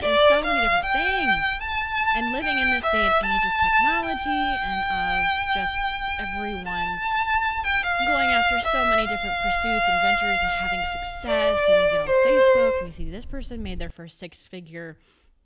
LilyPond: \new Staff \with { instrumentName = "violin" } { \time 4/4 \tempo 4 = 149 d''4 f''4 g''2 | a''2 g''4 e''4 | a''2 g''2~ | g''1~ |
g''8 a''2~ a''8 g''8 f''8~ | f''4. e''4 f''4.~ | f''1 | d''2 c''2 | }